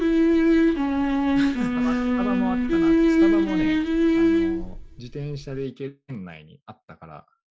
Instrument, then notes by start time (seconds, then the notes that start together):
viola
0.00 E4
0.76 C#4
1.55 B3
2.69 E4
3.47 D#4
3.84 E4